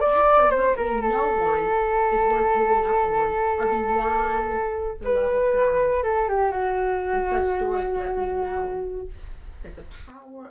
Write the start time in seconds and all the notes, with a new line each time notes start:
0.00 D5
0.50 C5
0.76 A#4
1.01 A4
5.04 B4
6.03 A4
6.28 G4
6.51 F#4